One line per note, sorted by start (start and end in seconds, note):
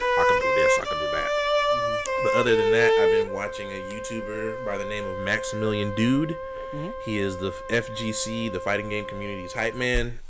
0.00 0.40 B4
0.40 0.81 C5
0.84 2.05 D5
2.05 2.46 C5
2.46 3.27 A4
3.27 9.84 C5